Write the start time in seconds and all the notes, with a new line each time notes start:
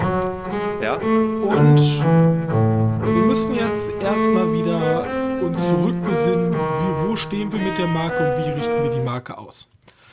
0.00 F#3
0.50 G#3
1.01 A3
1.55 D3
2.02 E3
2.51 A2
3.05 A3
3.54 G#3
4.05 A3
4.79 B3
5.06 C4
5.55 F3
6.08 A#3
6.53 D#3
7.58 D#4
8.07 B3
8.58 A#3